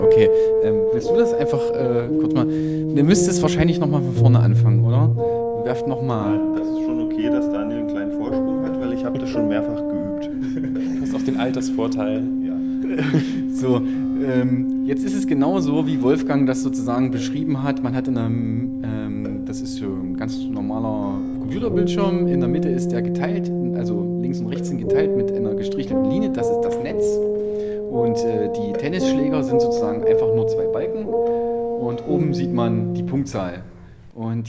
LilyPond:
\new Staff \with { instrumentName = "tuba" } { \time 4/4 \tempo 4 = 58 a4 ais4 dis4 f4 | ais,4 ais4 dis'4 d'4 | c'4 d'4 c'2~ | c'1~ |
c'1~ | c'4 f2. | g4 c'8 ais8 gis4 ais4 | c'8 ais8 a4 ais4 f4 | }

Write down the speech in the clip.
Okay, ähm, willst du das einfach äh, kurz mal... Du müsstest wahrscheinlich nochmal von vorne anfangen, oder? Werft nochmal. Das ist schon okay, dass Daniel einen kleinen Vorsprung hat, weil ich habe das schon mehrfach geübt. Du hast auch den Altersvorteil. Ja. So, ähm, jetzt ist es genauso, wie Wolfgang das sozusagen beschrieben hat. Man hat in einem, ähm, das ist so ein ganz normaler Computerbildschirm. In der Mitte ist der geteilt, also links und rechts sind geteilt mit einer gestrichelten Linie. Das ist das Netz. Und äh, die Tennisschläger sind sozusagen einfach nur zwei Balken. Und oben sieht man die Punktzahl. Und